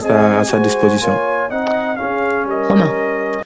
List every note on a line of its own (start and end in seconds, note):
0.00 0.50 C4
0.00 0.48 G#4
0.00 0.49 D#5
0.00 1.50 G#5
0.48 0.99 G#3
0.48 0.97 F#4
0.48 1.00 C5
1.00 1.49 A#3
1.00 1.49 F4
1.00 1.49 C#5
1.49 1.99 C4
1.49 1.96 D#4
1.49 1.98 D#5
1.49 1.96 F#5
1.96 3.43 C#4
1.96 2.44 C#4
1.96 2.47 G#4
1.96 2.45 F5
2.44 3.42 G3
2.44 3.43 A#4
2.44 3.43 D#5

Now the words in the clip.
sa, à sa disposition. Romain.